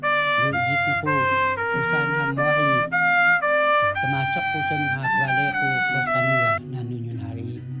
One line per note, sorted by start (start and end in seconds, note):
0.02 0.52 D5
0.52 1.05 F5
1.05 1.56 C5
1.56 2.35 A#4
2.37 2.89 D5
2.91 3.41 F5
3.41 3.94 D5
3.94 5.00 G5
5.02 5.27 A5
5.27 5.53 G5
5.53 6.06 F#5
6.06 6.58 E5